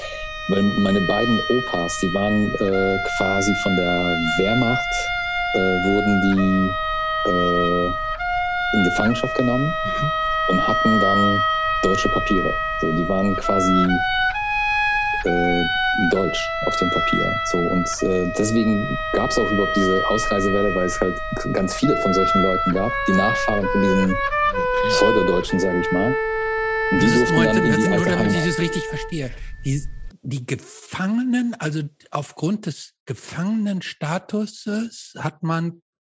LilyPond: \new Staff \with { instrumentName = "oboe" } { \time 4/4 \tempo 4 = 66 dis''2. f''4~ | f''2. dis''4~ | dis''4 f''4 dis''2~ | dis''2~ dis''8. e''8 fis''8 gis''16~ |
gis''8. fis''4 e''2 dis''16~ | dis''1 | e''4 cis''4 b'8 cis''16 d''16 b'4 | a'1 | }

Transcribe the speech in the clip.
weil meine beiden Opas, die waren äh, quasi von der Wehrmacht, äh, wurden die äh, in Gefangenschaft genommen mhm. und hatten dann deutsche Papiere. So, die waren quasi äh, Deutsch auf dem Papier. So und äh, deswegen gab es auch überhaupt diese Ausreisewelle, weil es halt ganz viele von solchen Leuten gab, die Nachfahren von diesen okay. Pseudodeutschen, sage ich mal. Und die durften 19, dann in die nur damit ich das richtig verstehe. Die, die Gefangenen, also aufgrund des Gefangenenstatuses hat man